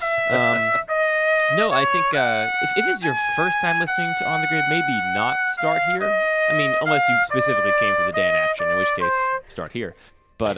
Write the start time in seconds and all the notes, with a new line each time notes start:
0.00 E5
0.88 D#5
1.70 C#5
2.13 F#5
3.01 G#5
3.86 F#5
5.57 F5
6.00 D#5
6.85 F5
7.29 D5
8.13 D#5
8.58 D5
9.00 C5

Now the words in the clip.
Um, no, I think uh, if if this is your first time listening to On the Grid, maybe not start here. I mean, unless you specifically came for the Dan action, in which case start here. But